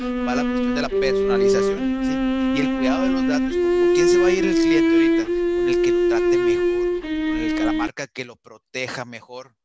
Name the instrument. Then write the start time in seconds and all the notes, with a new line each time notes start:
viola
0.00 B3
0.91 G3
1.77 C4
3.50 F4
4.37 E4
5.26 F4
7.03 D#4